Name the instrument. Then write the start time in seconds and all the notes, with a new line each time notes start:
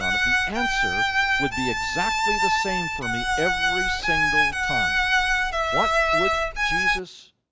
violin
0.00 F#5
0.54 G5
1.50 A5
3.01 F#5
4.02 G#5
4.52 F#5
5.51 E5
6.55 G#5